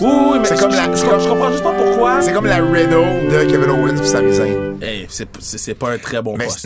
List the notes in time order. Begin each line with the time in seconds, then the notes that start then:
0.00 C4 G4 E5
0.80 F3 A4 D5
1.59 G3 B3 G4
2.00 F4
2.39 C3 C4 E4 C5
3.15 D3 F#4
3.22 D4
3.95 G3 G4 B4